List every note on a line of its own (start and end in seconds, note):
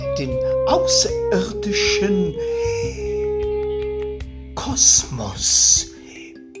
0.00 0.21 C#5
0.25 1.06 C5
1.06 1.49 A#4
1.50 2.33 G#4
2.33 2.94 A#4
2.94 4.22 G#4